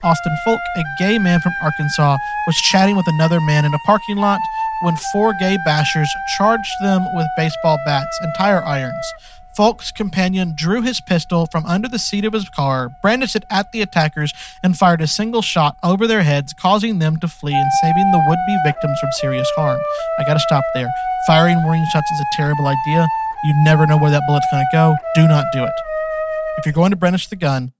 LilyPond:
\new Staff \with { instrumentName = "flute" } { \time 4/4 \tempo 4 = 72 f''4 g''4. gis''8 ais''4~ | ais''4 a''4 g''2 | fis''4 e''2 fis''4~ | fis''1~ |
fis''1~ | fis''4 g''4 fis''8 e''8 d''4 | e''4 fis''4 gis''4 a''4 | gis''4 fis''4 e''4 dis''4 | }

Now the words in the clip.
Austin Fulk, a gay man from Arkansas, was chatting with another man in a parking lot when four gay bashers charged them with baseball bats and tire irons. Fulk's companion drew his pistol from under the seat of his car, brandished it at the attackers, and fired a single shot over their heads, causing them to flee and saving the would be victims from serious harm. I got to stop there. Firing warning shots is a terrible idea. You never know where that bullet's going to go. Do not do it. If you're going to brandish the gun,